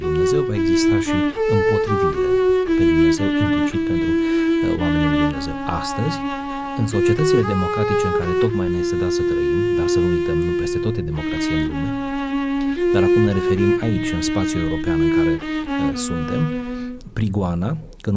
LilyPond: \new Staff \with { instrumentName = "viola" } { \time 4/4 \tempo 4 = 113 fis'4 e'4 d'8 a'4 g'8 | fis'4 e'4 d'4 e'4~ | e'4 d'4 cis'2~ | cis'4 f'8 fis'8 gis'4. fis'8 |
f'1~ | f'4 dis'4 cis'2 | f'4 fis'8 f'8 dis'2 | e'4 dis'8 cis'8 b2 | }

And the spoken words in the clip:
Dumnezeu, va exista și împotrivire pentru Dumnezeu, implicit pentru uh, oamenii lui Dumnezeu. Astăzi, în societățile democratice în care tocmai ne este dat să trăim, dar să nu uităm, nu peste tot e democrație în lume, dar acum ne referim aici, în spațiul european în care uh, suntem, prigoana, când